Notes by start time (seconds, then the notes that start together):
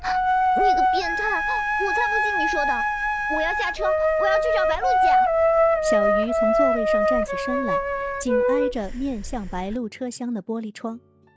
0.00 F#5
1.00 G#5
3.76 D#5
4.78 F#5
5.26 E5
5.75 D#5
6.27 E5
6.75 D#5
7.27 C#5
8.25 B4